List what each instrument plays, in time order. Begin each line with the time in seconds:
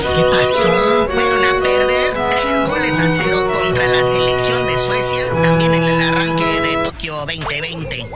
0.00 double bass B3, clarinet F#4, flute B4, violin D#5
0.54 double bass A#3, clarinet G#4, violin E5
0.83 double bass G#3
1.06 double bass A#3, clarinet F#4, flute C#5, violin F#5
1.60 double bass B3, flute B4, violin D#5
2.12 double bass G#3, clarinet B3, violin E5
2.42 clarinet C#4
2.65 double bass D#3, clarinet D#4, violin F#5
2.93 double bass E3
3.19 double bass F#3, clarinet F#4, flute A#4
3.48 violin E5
3.71 double bass B2, flute B4, violin D#5
5.32 double bass E3, clarinet E4, violin G#5
6.38 double bass G#3, violin E5